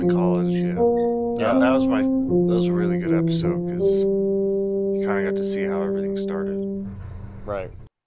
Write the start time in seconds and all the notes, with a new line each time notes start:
0.00 F3
0.76 A#3
1.51 C4
2.28 F3
3.03 E3
3.42 F3
3.78 G3